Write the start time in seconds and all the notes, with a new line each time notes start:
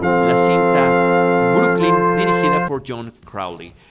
0.00 F3 C4 A4 F5
1.79 F4 C5